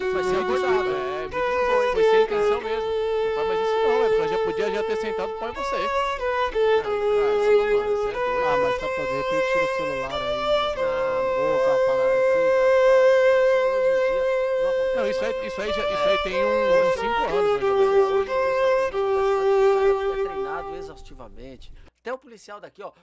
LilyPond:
\new Staff \with { instrumentName = "violin" } { \time 4/4 \tempo 4 = 92 fis'2 b'4 a'8 gis'8 | a'1~ | a'8 cis''4 b'8 a'8 gis'4.~ | gis'8 b'4 c''2 d''8~ |
d''8 c''2.~ c''8~ | c''1 | d''4 c''4 ais'8 gis'8 g'4 | c''4 g'2. | }